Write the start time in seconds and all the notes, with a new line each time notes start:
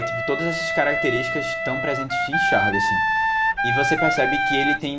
0.00 E5
2.09 F5
2.31 G5
2.72 A5
3.56 G5
3.97 F5
4.16 G5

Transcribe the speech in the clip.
tipo, todas essas características estão presentes em Charlie, assim. E você percebe que ele tem